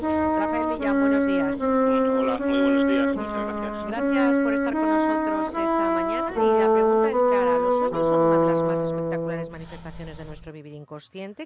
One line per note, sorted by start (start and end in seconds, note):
0.00 0.78 D#4
0.78 1.57 C#4
1.59 2.38 C4
2.38 3.15 C#4
3.15 3.94 G#3
3.95 4.72 C#4
4.72 5.51 D#4
5.53 6.32 E4
6.35 7.11 A3
7.11 7.90 B3
7.91 9.48 E3